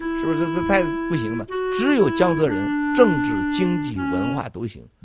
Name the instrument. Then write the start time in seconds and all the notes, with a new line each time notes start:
clarinet
0.00 E4
1.48 F#4
1.95 E4
2.47 D4
3.93 C#4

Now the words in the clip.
是不是？这太不行的。只有江泽人，政治、经济、文化都行。